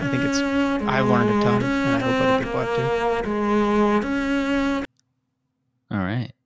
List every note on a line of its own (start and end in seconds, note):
0.00 0.80 C#4
0.80 1.61 G#3
1.61 2.00 C#4
2.00 2.41 C4
2.43 3.24 A#3
3.24 4.02 G#3
4.02 4.83 C#4